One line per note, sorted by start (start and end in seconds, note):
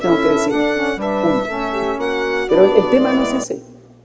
0.00 0.50 C#4
0.00 0.50 E4
0.00 0.98 A4
0.00 0.50 E5
0.50 0.74 D4
0.50 0.96 D4
0.50 0.99 F#5
0.75 0.97 C#4
0.96 1.46 G3
0.96 1.47 D4
0.96 1.48 B4
0.96 2.00 E5
1.47 1.97 A3
1.47 2.46 C#4
1.47 1.72 A4
1.72 1.97 G4
1.97 2.47 A#3
1.97 2.95 F#4
1.97 2.48 F#5
2.48 2.96 B3
2.48 2.97 D4
2.48 3.44 D5
2.95 3.44 G#3
2.95 3.44 B3
2.95 3.44 E4